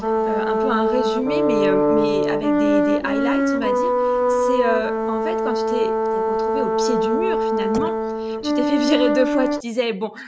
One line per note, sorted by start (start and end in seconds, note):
0.00 1.20 A3
1.24 2.41 D3
2.41 3.01 D4
3.02 3.61 C#4
3.61 4.81 B3
4.81 8.41 A3
8.41 9.61 D4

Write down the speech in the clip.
euh, un peu un résumé, mais, euh, mais avec des, des highlights, on va dire, c'est euh, en fait quand tu t'es t'es retrouvé au pied du mur finalement, tu t'es fait virer deux fois, tu disais, bon,